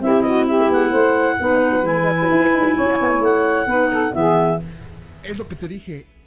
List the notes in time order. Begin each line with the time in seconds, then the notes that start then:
0.00 C4 E4 G4 E5
0.21 F#4 D#5
0.47 G4 E5
0.69 B3 F#5
0.90 A3 C5
1.39 B3 D#4 B4
1.82 E3 E4 G#5
2.30 E4
2.53 D#4
2.75 C#4 C#5
3.00 B3
3.20 A3 F#5
3.66 B3 D#4 B4
3.91 A4
4.11 E3 B3 G#4 E5